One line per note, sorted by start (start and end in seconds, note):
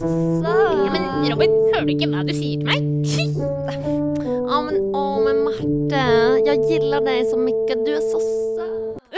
0.00 0.44 E3
0.44 0.67 A3
0.67 0.90 G3
0.92 1.12 F#3
1.12 1.35 D3
1.36 1.78 A3
1.78 3.34 D3
3.38 3.82 C#4
3.83 4.25 D4
4.25 4.69 B3
4.69 5.14 G3
5.14 5.59 A3
5.59 6.04 D3
6.04 8.95 A3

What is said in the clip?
søt. Ja, men Robin, hører du ikke hva du sier til meg? Å, men, å, men Marte, jeg gillar deg så mye. Du er så søt.